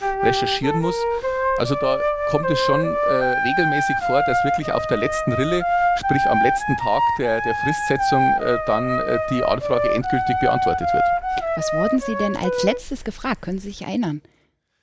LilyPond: \new Staff \with { instrumentName = "flute" } { \time 4/4 \tempo 4 = 150 g'4. a'8 ais'4 c''4 | d''2 c''4 d''4 | g''2 f''4. dis''8~ | dis''2 f''4 g''4~ |
g''8 gis''8 ais''4 gis''2 | g''4 dis''2. | d''4 fis''2 f''4 | fis''8 e''8 dis''4 cis''4 b'4 | }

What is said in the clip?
recherchieren muss. Also da kommt es schon äh, regelmäßig vor, dass wirklich auf der letzten Rille, sprich am letzten Tag der, der Fristsetzung, äh, dann äh, die Anfrage endgültig beantwortet wird. Was wurden Sie denn als letztes gefragt? Können Sie sich erinnern?